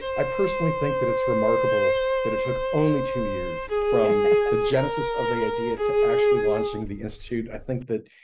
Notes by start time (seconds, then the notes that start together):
0.00 C5
3.68 G#4
4.75 A#4
5.76 G#4